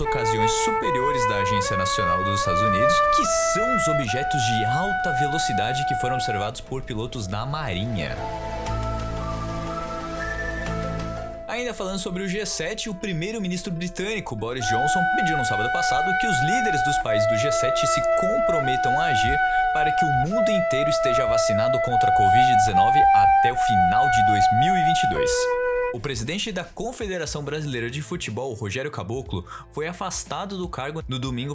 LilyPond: \new Staff \with { instrumentName = "flute" } { \time 4/4 \tempo 4 = 74 a'4 b'4 cis''4 d''4 | e''4 fis''2. | e''1~ | e''1~ |
e''2 fis''2~ | fis''4 e''2 fis''4~ | fis''4 e''2 fis''4 | g''4 fis''2 b'4 | }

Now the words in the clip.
ocasiões superiores da Agência Nacional dos Estados Unidos, que são os objetos de alta velocidade que foram observados por pilotos da Marinha. Ainda falando sobre o G7, o primeiro-ministro britânico Boris Johnson pediu no sábado passado que os líderes dos países do G7 se comprometam a agir para que o mundo inteiro esteja vacinado contra a Covid-19 até o final de 2022. O presidente da Confederação Brasileira de Futebol, Rogério Caboclo, foi afastado do cargo no domingo